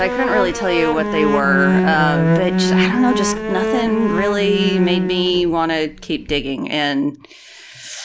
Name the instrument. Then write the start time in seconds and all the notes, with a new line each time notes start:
cello
0.00 B3
0.49 A#3
0.96 G#3
1.43 F#3
1.96 E3
2.42 F#3
2.90 G#3
3.37 A3
3.89 G#3
4.37 F#3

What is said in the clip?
I couldn't really tell you what they were, uh, but just, I don't know. Just nothing really made me want to keep digging, and